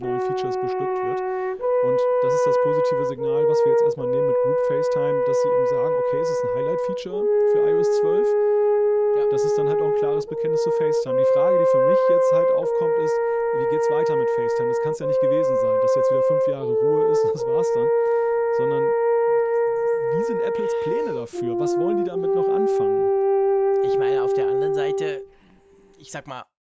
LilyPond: \new Staff \with { instrumentName = "horn" } { \time 4/4 \tempo 4 = 76 fis'2 b'2 | ais'4 b'2.~ | b'4 gis'2.~ | gis'4 ais'4 c''2 |
ais'2. c''4~ | c''4 a'4 ais'2~ | ais'2. f'4 | g'1 | }